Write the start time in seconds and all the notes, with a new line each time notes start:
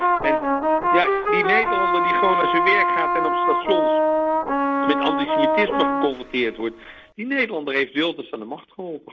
0.00 F4
0.22 D#4
0.41 C#4
0.61 D#4
0.82 F4
1.03 G4
1.25 G#4
1.43 F#4
1.65 F4
3.65 D#4
4.48 C#4
5.27 D#4
5.70 C#4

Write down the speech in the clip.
En ja, die Nederlander die gewoon naar zijn werk gaat en op stations met antisemitisme geconfronteerd wordt. Die Nederlander heeft Wilders van de macht geholpen.